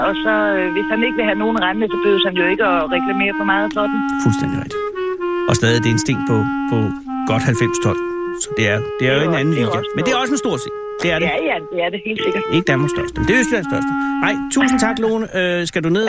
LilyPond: \new Staff \with { instrumentName = "clarinet" } { \time 4/4 \tempo 4 = 128 dis'1 | f'4 dis'8 cis'8 c'4 dis'4 | cis'2 gis'8 fis'8 f'4 | dis'4 cis'2 c'4 |
f'2 gis'2~ | gis'1~ | gis'2 a'4 f'4 | dis'4 cis'2 c'4 | }